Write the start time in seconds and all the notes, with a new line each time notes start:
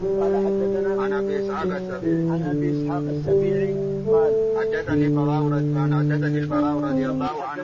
0.00 G3
1.61 F#3
2.02 E3
2.43 D3
3.26 G3
4.04 A3
4.88 D3
6.50 D4
6.88 C4